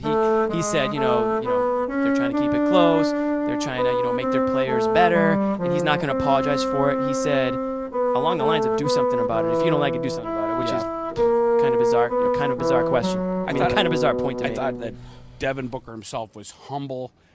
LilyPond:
\new Staff \with { instrumentName = "bassoon" } { \time 4/4 \tempo 4 = 129 a4 gis4 a4 b4 | cis'4 d'2. | b4 c'4 a4 g4 | f4 c'2.~ |
c'4 b4 a4 b4 | e2 e'2 | ais2 b4 e4 | fis4 b,2. | }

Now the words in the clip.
He he said you know you know they're trying to keep it close. They're trying to you know make their players better, and he's not going to apologize for it. He said along the lines of do something about it. If you don't like it, do something about it, which Yeah. is kind of bizarre. Kind of bizarre question. I, I mean, kind of bizarre point to I make. thought that Devin Booker himself was humble,